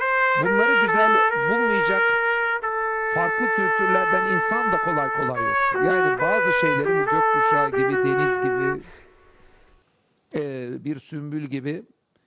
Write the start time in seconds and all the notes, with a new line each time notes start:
0.00 C5
0.44 A#4
0.88 A4
1.30 A#4
2.62 A4
5.34 C#5
5.74 F#4
6.18 B4
6.84 G4
7.06 A4
7.72 G4
7.92 F#4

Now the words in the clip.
Bunları güzel bulmayacak farklı kültürlerden insan da kolay kolay yoktur. Yani bazı şeylerin bu gökkuşağı gibi, deniz gibi, e, bir sümbül gibi